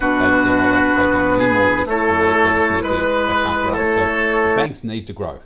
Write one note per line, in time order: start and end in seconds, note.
0.00 0.93 B2
0.00 1.87 D4
0.00 1.38 F#4
0.00 1.87 B4
0.93 1.85 B3
1.38 1.85 G#4
1.85 2.79 A3
1.85 4.66 E4
1.85 2.83 A4
1.85 2.81 C#5
2.81 3.76 G#3
2.81 3.75 B4
2.81 3.72 B4
3.72 4.66 A3
3.72 4.66 A4
3.72 4.66 C#5